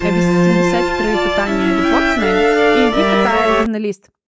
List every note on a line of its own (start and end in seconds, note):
0.00 0.74 F3
0.00 1.44 F4
0.00 1.08 C5
0.00 1.80 A5
0.74 1.47 F4
1.12 1.45 D5
1.45 2.16 C#4
1.45 2.18 E4
1.45 2.55 E5
1.83 2.19 G5
2.16 2.89 D4
2.16 2.92 A4
2.16 2.92 F5
2.55 3.28 D5
2.92 3.30 G3
2.92 3.28 A#4
2.92 3.65 E5
3.28 3.66 A3
3.28 3.46 A4
3.28 3.66 C#5
3.47 3.66 G4